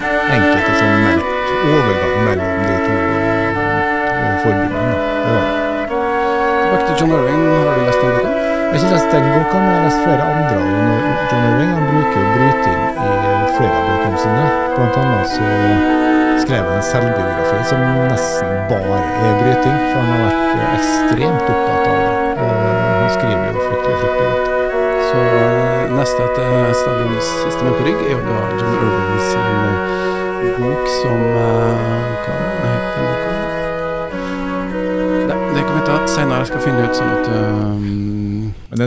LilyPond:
<<
  \new Staff \with { instrumentName = "flute" } { \time 4/4 \tempo 4 = 51 fis''8 e''8 d''4 e''4 fis''4 | e''4 fis''4 d''4 e''4 | fis''4 gis''4 a''4 g''4 | fis''2 e''2 |
fis''4 gis''4 fis''4 e''4 | dis''4 e''4 dis''4 cis''4~ | cis''2 dis''2~ | dis''4 cis''8 b'8 cis''4 b'4 | }
  \new Staff \with { instrumentName = "oboe" } { \time 4/4 a'4 b'4 a'2 | b'4 cis''4 b'4. a'8~ | a'4 b'4 a'4 b'8 c''8 | a'8 c''8 b'8 a'8 g'2 |
b'2 cis''4 ais'4 | b'4 cis''4 b'2 | ais'2 b'2~ | b'2 ais'4 fis'4 | }
  \new Staff \with { instrumentName = "cello" } { \time 4/4 d'8 e'8 fis'4 e'4 d'4~ | d'4 cis'4 fis'4 e'4 | d'2 e'2~ | e'4 dis'4 b2 |
dis'4 e'8 dis'8 cis'4 fis'4~ | fis'2. gis'4 | fis'2. gis'4~ | gis'4 cis'8 dis'8 e'4 dis'4 | }
  \new Staff \with { instrumentName = "bassoon" } { \time 4/4 d'8 cis'8 b4 cis'4 d'4 | gis4 ais4 b4 cis'4 | d'2 c'4 b8 a8 | b4 b,4 e2 |
b4 e'4 ais4 fis4 | b4 ais4 b4 e4 | fis2 b8 ais8 gis8 fis8 | e4 fis2 b,4 | }
>>